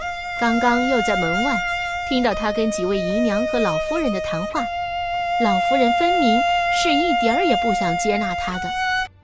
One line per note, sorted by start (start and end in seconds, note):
0.00 2.26 F5
2.30 4.54 D#5
4.54 8.51 F5
8.53 9.07 F#5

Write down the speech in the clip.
刚刚又在门外听到他跟几位姨娘和老夫人的谈话。老夫人分明是一点儿也不想接纳他的，